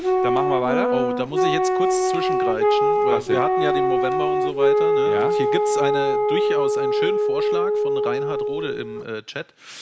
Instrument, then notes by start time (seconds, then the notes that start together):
saxophone
0.00 F#4
0.61 B3
1.30 F#4
2.55 G#4
3.23 F#4
4.51 G#4